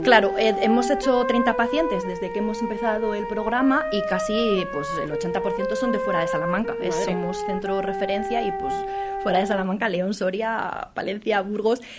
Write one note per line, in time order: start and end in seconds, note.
0.00 1.02 G4
1.02 1.51 C5
1.51 2.02 B4
2.02 3.55 A#4
3.55 4.56 D#5
4.56 5.07 C#5
5.09 5.57 A#4
5.57 6.59 C5
6.62 7.09 A#4
7.09 7.60 G#4
7.63 9.64 G4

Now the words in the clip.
Claro, eh, hemos hecho 30 pacientes desde que hemos empezado el programa y casi pues el 80% son de fuera de Salamanca. somos centro referencia y pues fuera de Salamanca, León, Soria, Palencia, Burgos,